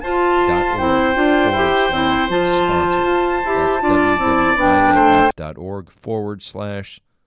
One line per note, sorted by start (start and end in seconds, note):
0.00 0.78 F4
0.00 0.77 F4
0.00 3.83 C5
0.00 0.76 A5
0.77 1.15 C4
0.77 1.14 E4
0.77 2.29 G5
1.14 1.52 D4
1.14 1.52 F4
1.52 1.90 E4
1.52 1.92 G4
1.91 2.28 C4
1.91 2.29 E4
2.28 3.02 F3
2.28 3.43 F4
2.28 4.58 A5
3.02 3.40 F4
3.45 3.81 E4
3.45 3.79 G4
3.79 4.18 D4
3.79 4.17 F4
3.79 4.94 D5
4.18 4.55 C4
4.18 4.56 E4
4.55 4.93 B3
4.55 5.31 D4
4.55 5.31 G5
4.94 5.31 A3
4.94 5.31 C5